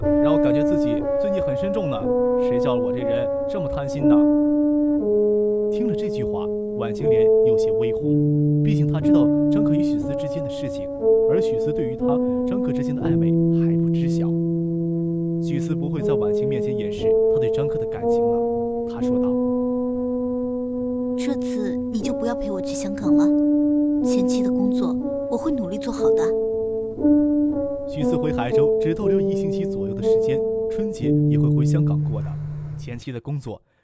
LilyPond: \new Staff \with { instrumentName = "tuba" } { \time 4/4 \tempo 4 = 60 d'4 cis'4 b4 cis'4 | d'4 gis2 a4 | d4 d'4 cis'4 a4 | b4 e2. |
gis4 a4 ais4 b4~ | b2 cis'4 d'4 | b4 cis'4 a4 d'8 cis'8 | b8 a8 g4 a4 d4 | }